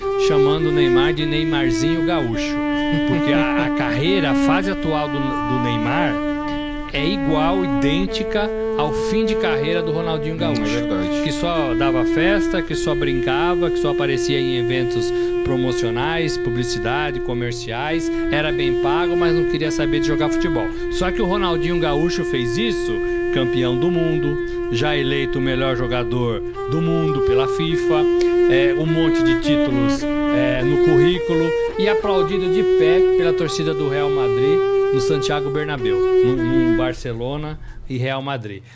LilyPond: \new Staff \with { instrumentName = "viola" } { \time 4/4 \tempo 4 = 52 g'8 f'8 e'4 d'4. cis'8 | d'2 cis'4 a4~ | a4 d'4 e'4 f'4~ | f'2.~ f'8 e'8 |
f'4 e'4 f'2~ | f'2. g'4 | f'4 e'8 d'16 cis'16 d'8 f'8 ais'8 a'16 g'16 | fis'4 g'2 fis'8 e'8 | }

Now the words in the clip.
chamando o Neymar de Neymarzinho Gaúcho. Porque a, a carreira, a fase atual do, do Neymar é igual, idêntica ao fim de carreira do Ronaldinho Gaúcho. Hum, é verdade. Que só dava festa, que só brincava, que só aparecia em eventos promocionais, publicidade, comerciais, era bem pago, mas não queria saber de jogar futebol. Só que o Ronaldinho Gaúcho fez isso, campeão do mundo, já eleito o melhor jogador do mundo pela FIFA, é, um monte de títulos é, no currículo e aplaudido de pé pela torcida do Real Madrid no Santiago Bernabéu, num, num, Barcelona e Real Madrid.